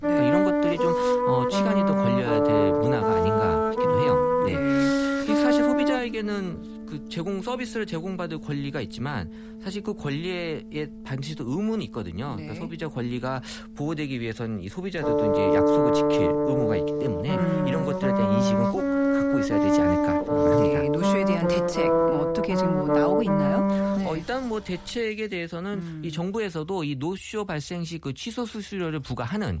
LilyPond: \new Staff \with { instrumentName = "bassoon" } { \time 4/4 \tempo 4 = 80 d'4 b4 g4 d4 | a4 b4 cis'4 d'4 | a1~ | a1~ |
a1 | d2. fis4 | g4 cis'4 d'4 d4 | g8 f8 e4 fis8 d8 g4 | }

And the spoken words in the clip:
네. 그러니까 이런 것들이 좀, 어, 시간이 더 걸려야 될 문화가 아닌가 싶기도 해요. 네. 네. 이 사실 소비자에게는 그 제공 서비스를 제공받을 권리가 있지만 사실 그 권리에 반드시도 의무는 있거든요. 네. 그러니까 소비자 권리가 보호되기 위해서는 이 소비자들도 이제 약속을 지킬 의무가 있기 때문에 음. 이런 것들에 대한 인식은 꼭 갖고 있어야 되지 않을까 생각을 합니다. 네, 노쇼에 대한 대책 뭐 어떻게 지금 뭐 나오고 있나요? 네. 음. 어, 일단 뭐 대책에 대해서는 이 정부에서도 이 노쇼 발생 시 그 취소 수수료를 부과하는